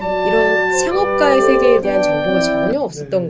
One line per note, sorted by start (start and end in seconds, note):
0.00 0.91 F#3
0.00 0.91 F#4
0.00 0.69 D5
0.00 0.90 A5
0.71 0.93 C5
0.90 1.38 G3
0.90 1.81 G4
0.90 1.38 B4
0.90 1.80 D5
1.38 1.82 A3
1.38 1.84 C5
1.81 2.27 B3
1.81 2.27 D4
1.81 2.73 D5
1.81 2.73 G5
2.27 2.73 C4
2.27 2.73 E4